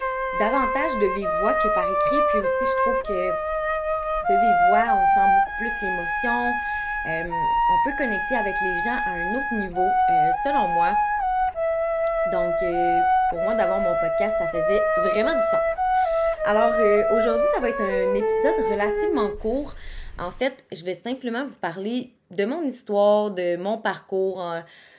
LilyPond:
\new Staff \with { instrumentName = "flute" } { \time 4/4 \tempo 4 = 99 c''2 dis''4 d''4 | c''4 dis''2 f''4 | g''4 gis''2. | ais''4 gis''2. |
fis''4 gis''4. fis''8 e''4~ | e''4 fis''4 e''2 | dis''4 e''4 fis''8 e''8 dis''4 | e''8 d''8 cis''8 b'8 a'4 gis'4 | }